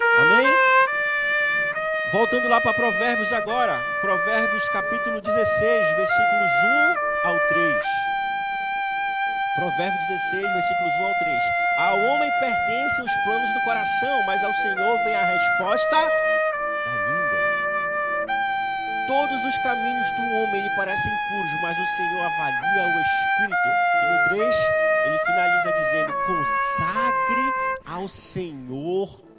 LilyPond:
\new Staff \with { instrumentName = "trumpet" } { \time 4/4 \tempo 4 = 69 ais'8 c''8 d''4 dis''2 | d''2 dis''4 f''4 | d''4 g''2. | f''2. g''4~ |
g''4 f''4 dis''4 d''4~ | d''4 g''2. | gis''2 g''4 f''4 | dis''4 f''8 dis''8 cis''4 c''4 | }